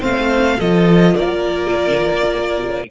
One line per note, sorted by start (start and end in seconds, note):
0.00 0.60 A3
0.00 0.57 C4
0.00 0.57 C5
0.00 0.59 F5
0.58 1.15 F3
0.58 2.84 F4
0.58 1.14 A4
0.58 1.16 D#5
1.15 2.84 A#3
1.15 2.84 A#4
1.15 2.84 D5